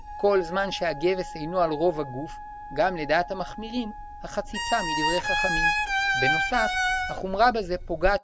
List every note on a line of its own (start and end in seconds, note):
0.00 4.54 G#5
4.54 5.19 A#5
5.23 5.86 G#5
5.86 6.51 G5
6.53 7.18 F#5